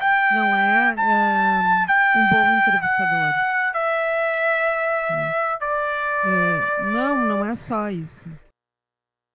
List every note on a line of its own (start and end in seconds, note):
0.00 0.94 G5
0.96 1.87 A5
1.87 2.81 G5
2.81 3.73 F#5
3.73 5.60 E5
5.60 7.47 D5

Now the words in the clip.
não é um, um bom entrevistador. Tá? Uh, não, não é só isso.